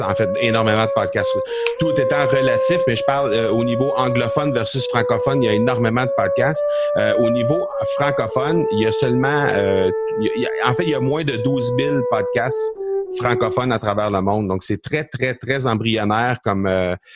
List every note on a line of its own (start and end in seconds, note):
0.00 1.16 C#5
1.16 1.46 C5
1.47 1.75 A#4
1.75 2.94 C5
2.94 4.72 C#5
4.75 5.94 B4
5.95 6.53 C#5
6.53 7.71 D5
7.71 8.28 C#5
8.28 11.25 A4
11.27 12.45 B4
12.45 12.75 A4
12.76 13.05 G4
13.05 13.64 F#4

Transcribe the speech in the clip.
En fait, énormément de podcasts. Tout étant relatif, mais je parle euh, au niveau anglophone versus francophone, il y a énormément de podcasts. Euh, au niveau francophone, il y a seulement... Euh, en fait, il y a moins de 12 000 podcasts francophones à travers le monde. Donc, c'est très, très, très embryonnaire comme, euh,